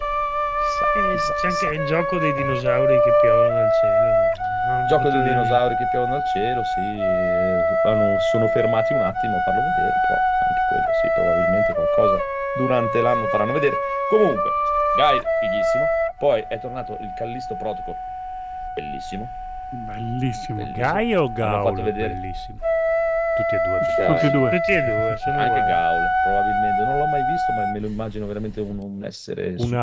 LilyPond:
\new Staff \with { instrumentName = "flute" } { \time 4/4 \tempo 4 = 69 d''2 cis''4 d''4 | e''4 fis''2. | e''2~ e''8 fis''4.~ | fis''8 e''4 d''8 cis''2~ |
cis''8 d''4 e''4 fis''4.~ | fis''1~ | fis''2 e''2~ | e''4 fis''2. | }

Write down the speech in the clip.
Chissà, E chissà, c'è anche chissà. il gioco dei dinosauri che piovono dal cielo. hanno Gioco dei dinosauri che piovono dal cielo, sì, eh, hanno- sono fermati un attimo a farlo vedere, però anche quello, sì, probabilmente qualcosa durante l'anno faranno vedere. Comunque, Guile, fighissimo. Poi è tornato il Callisto Protocol, bellissimo. Bellissimo. Bellissimo. Gai o Gaul? vedere- Bellissimo. Tutti e due. Tutti e due. Tutti e due sono Anche uguali. Gaul, probabilmente. Non l'ho mai visto, ma me lo immagino veramente un, un essere Un supremo.